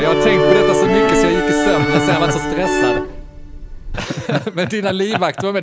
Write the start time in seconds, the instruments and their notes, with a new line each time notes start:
0.00 cello D3, viola F#4, violin A4 D5
0.87 cello A3, viola C#4, violin E5
1.32 cello D4, viola D4, violin F#5
1.76 cello D3
2.61 cello D4, viola F#4, violin A5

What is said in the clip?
Jag har tänkt på detta så mycket så jag gick i sömnen. Sen jag varit så stressad. Men dina livvakter var med.